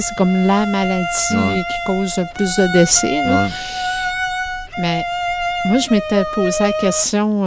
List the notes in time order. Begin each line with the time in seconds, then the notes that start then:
0.00 F5
2.34 F#5
2.94 F5
3.50 F#5
4.72 F5
5.88 D#5